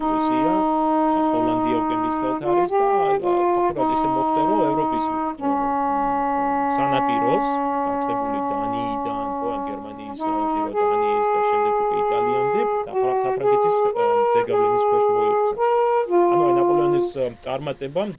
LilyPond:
\new Staff \with { instrumentName = "saxophone" } { \time 4/4 \tempo 4 = 112 dis'1~ | dis'8 f'8 g'4 f'4 dis'4~ | dis'2 cis'2~ | cis'1~ |
cis'2. dis'4 | gis'1 | fis'4 gis'4 ais'4 gis'4~ | gis'4 ais'4 f'2 | }